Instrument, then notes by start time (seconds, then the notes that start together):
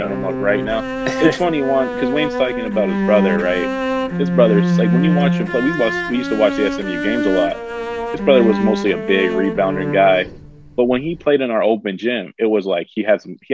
cello
0.00 C3
0.69 C4
1.38 B3
2.71 G3
3.41 C4
4.10 F3
5.46 F4
6.12 C#4
6.82 D4
7.51 A#3
8.18 G3
8.89 A3
9.55 D3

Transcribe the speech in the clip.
hang him up right now. It's funny one because Wayne's talking about his brother, right? His brother's like when you watch him play, we was we used to watch the SMU games a lot. His brother was mostly a big rebounding guy, but when he played in our open gym, it was like he had some he